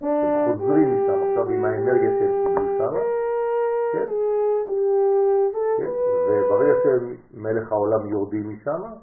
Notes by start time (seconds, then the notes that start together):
0.01 D4
0.58 G4
1.46 F#4
1.74 G4
2.91 A#4
4.08 G#4
4.67 G4
5.53 A4
5.83 B4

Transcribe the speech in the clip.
הם חוזרים משם עכשיו עם האנרגיה שהם קיבלו שם, כן? כן? וברגע שמלך העולם יורדים משם,